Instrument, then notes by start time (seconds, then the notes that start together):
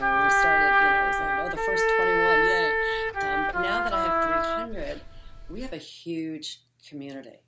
oboe
0.00 G4
1.55 A4
3.14 G4
3.53 F4
3.90 E4